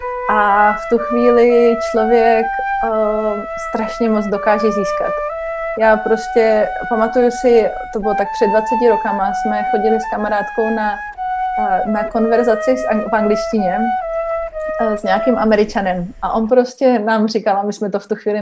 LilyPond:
\new Staff \with { instrumentName = "flute" } { \time 4/4 \tempo 4 = 124 b'4 e''4 d''4 e''4 | fis''4 g''4 e''2~ | e''4 d''2 e''4 | fis''1~ |
fis''8 g''8 a''2 fis''4~ | fis''8. a''16 gis''2 fis''4~ | fis''8 e''8 dis''2 e''4 | fis''4 e''4 dis''4 e''4 | }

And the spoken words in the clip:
A v tu chvíli člověk uh, strašně moc dokáže získat. Já prostě pamatuju si, to bylo tak před 20 rokama, jsme chodili s kamarádkou na, na konverzaci v angličtině s nějakým američanem a on prostě nám říkal, a my jsme to v tu chvíli